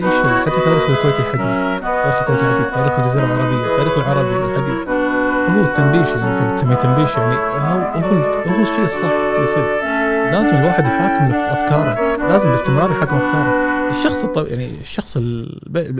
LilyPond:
<<
  \new Staff \with { instrumentName = "flute" } { \time 4/4 \tempo 4 = 133 b'8 cis''8 dis''4 e''2 | dis''4 cis''4 dis''2~ | dis''8 cis''2~ cis''16 b'4~ b'16~ | b'8. fis'4 a'4 b'4 cis''16~ |
cis''4~ cis''16 d''16 e''16 d''4 cis''4 d''16~ | d''4.~ d''16 e''4~ e''16 fis''4 | g''4 fis''4 e''4 d''4 | cis''4 b'2. | }
  \new Staff \with { instrumentName = "oboe" } { \time 4/4 fis'4 b'2 ais'4 | fis'2. b'4~ | b'4.~ b'16 ais'4 fis'4~ fis'16~ | fis'2~ fis'8. e'4~ e'16~ |
e'4.~ e'16 a'2~ a'16~ | a'1~ | a'2 b'8 cis''8 fis'8 b'8~ | b'8 ais'8 fis'2. | }
  \new Staff \with { instrumentName = "clarinet" } { \time 4/4 dis'8 e'8 fis'4 gis'4 cis'4 | b4 cis'4 b4 dis'4 | gis'4 fis'4~ fis'16 e'8 d'4~ d'16~ | d'8. a4 cis'4 b4 a16~ |
a8. b4 fis'4 e'4 fis'16~ | fis'4.~ fis'16 cis'4~ cis'16 d'4 | e'4 d'4. cis'8 d'8 e'8 | fis'4 d'2. | }
  \new Staff \with { instrumentName = "bassoon" } { \time 4/4 b,4 b8 ais8 gis4 fis4 | b4 ais4 b4 gis4 | e4 fis4.~ fis16 b,4~ b,16~ | b,8. d4 fis4 gis4 a16~ |
a8. gis4 fis8 gis8 a4 d16~ | d4.~ d16 a4~ a16 d'4 | cis'4 d'4 gis8 ais8 b4 | fis4 b2. | }
>>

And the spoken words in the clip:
أي شيء. حتى تاريخ الكويت الحديث. تاريخ الكويت الحديث تاريخ الجزيرة العربية التاريخ العربي الحديث. هو التنبيش يعني انت بتسميه تنبيش يعني هو هو هو الشيء الصح اللي يصير. لازم الواحد يحاكم أفكاره. لازم باستمرار يحاكم أفكاره. الشخص الطب... يعني الشخص ال...